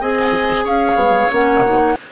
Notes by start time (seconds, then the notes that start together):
0.00 C4 G#4 D#5 G#5
0.64 C#4 C#5 F5
0.94 B3
1.31 A#3 C#4 F#5
1.64 D#4